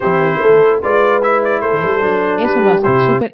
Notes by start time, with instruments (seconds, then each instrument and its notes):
0.00 tuba C4, trombone E4, horn G4, trumpet C5
0.41 tuba A3, horn A4
0.82 tuba G#3, trombone F4, horn B4, trumpet D5
1.22 trombone E4, trumpet E5
1.43 trumpet D5
1.61 tuba A3, horn A4, trumpet C5
1.83 tuba G3
2.00 tuba F#3, trombone D4
2.41 tuba G3, horn G4, trumpet B4
2.82 tuba C3, trombone E4, trumpet C5